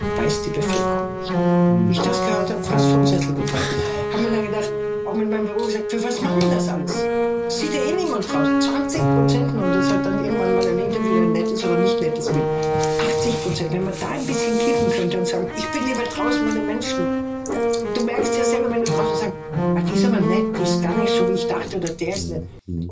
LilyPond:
\new Staff \with { instrumentName = "double bass" } { \time 4/4 \tempo 4 = 89 gis4 fis4 f4 fis4 | cis4 gis2.~ | gis4~ gis16 f4 ais4 gis8.~ | gis16 cis'4 cis4 cis'4 ais8.~ |
ais16 a4 ais4 dis4.~ dis16~ | dis4~ dis16 ais4.~ ais16 dis'4 | d'4 c'4 ais8 gis8 ais4 | dis4 f8 g8 a8 f8 ais4 | }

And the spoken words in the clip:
weiß die Bevölkerung nicht. Wie ich das gehört habe, fast vom Sessel gefallen. Haben mir dann gedacht, auch mit meinem Büro gesagt, für was machen das alles? Sieht ja eh niemand draußen. 20 Prozent nur, das hat dann irgendwann mal ein Interview oder ein nettes oder nicht nettes Bild. 80 Prozent, wenn man da ein bisschen kippen könnte und sagen, ich bin lieber draußen meine Menschen. Du merkst ja selber, wenn du draußen sagst, ah, die ist aber nett, die ist gar nicht so, wie ich dachte, oder der ist nett. Mhm.